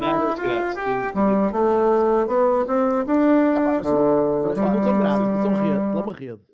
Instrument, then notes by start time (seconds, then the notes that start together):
bassoon
0.00 E4
0.37 F4
0.75 G4
1.14 G3
1.52 A3
2.27 B3
2.67 C4
3.06 D4
3.82 D3
4.55 G3